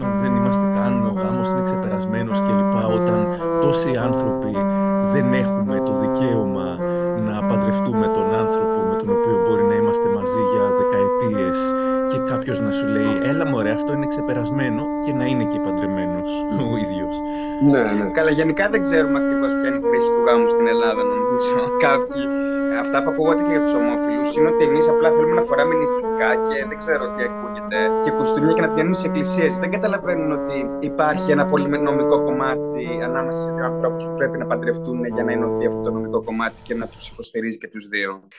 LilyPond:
\new Staff \with { instrumentName = "bassoon" } { \time 4/4 \tempo 4 = 53 g4 fis4 g8 f8 e8 c8 | g4 c4 f8 g8 a4 | ais4 b4 c'4 cis'4 | d'1~ |
d'8 cis'4 ais4 b4 cis'8~ | cis'8 d'4 ais4 b8 a8 gis8~ | gis8 a4 fis4 cis4 fis8 | d4 e2 a,4 | }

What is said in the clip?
δεν είμαστε καν, ο γάμος είναι ξεπερασμένος» κλπ. όταν τόσοι άνθρωποι δεν έχουμε το δικαίωμα να παντρευτούμε τον άνθρωπο με τον οποίο μπορεί να είμαστε μαζί για δεκαετίες και κάποιος να σου λέει «Έλα μωρέ, αυτό είναι ξεπερασμένο» και να είναι και παντρεμένος ο ίδιος. Ναι, ναι. Καλά, γενικά δεν ξέρουμε ακριβώς ποια είναι η χρήση του γάμου στην Ελλάδα, νομίζω. Κάποιοι αυτά που ακούγονται και για τους ομόφυλους είναι ότι εμείς απλά θέλουμε να φοράμε νηφικά και δεν ξέρω τι ακούγεται και κουστούμια και να πηγαίνουμε σε εκκλησίες. Δεν καταλαβαίνουν ότι υπάρχει ένα πολύ νομικό κομμάτι ανάμεσα σε δύο ανθρώπους που πρέπει να παντρευτούν για να ενωθεί αυτό το νομικό κομμάτι και να τους υποστηρίζει και τους δύο.